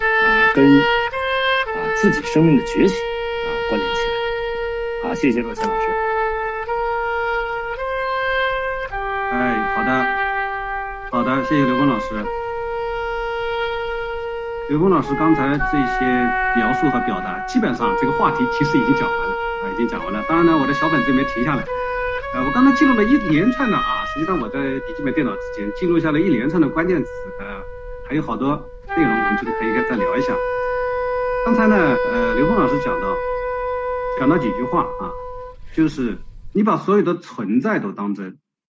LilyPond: \new Staff \with { instrumentName = "oboe" } { \time 4/4 \tempo 4 = 54 a'8 ais'8 c''8 a'8 ais'2~ | ais'4 a'4 ais'4 c''4 | g'2 c''4 ais'4~ | ais'4. gis'8 fis'2 |
ais'2 cis''4. b'8 | cis''4 dis''4 b'2~ | b'2 g'8 a'8 b'4~ | b'1 | }